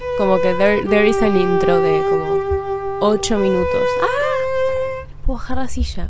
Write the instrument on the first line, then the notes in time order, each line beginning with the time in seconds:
violin
0.00 B4
0.85 G4
3.35 B4
4.21 C5